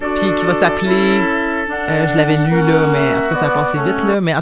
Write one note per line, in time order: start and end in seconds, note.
0.00 0.80 D4
0.00 0.83 F#4
0.00 2.50 A4
0.00 0.83 D5
0.83 1.66 C#4
0.83 1.65 E4
0.83 1.66 E5
1.65 2.49 D4
1.65 2.94 F#5
2.49 3.32 A#3
2.49 3.30 C#4
2.49 4.14 F#4
2.94 3.33 E5
3.30 3.71 B3
3.30 3.74 B3
3.30 3.75 D5
3.74 4.14 A3
3.74 4.14 C#4
3.74 4.14 C#5